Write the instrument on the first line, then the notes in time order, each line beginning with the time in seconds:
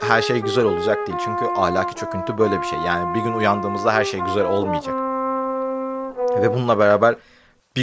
trombone
0.00 G#4
0.41 G4
0.66 G#4
1.10 F4
1.95 E4
2.38 F4
3.92 G4
4.18 F4
4.39 E4
4.64 D4
4.82 C4
6.14 B3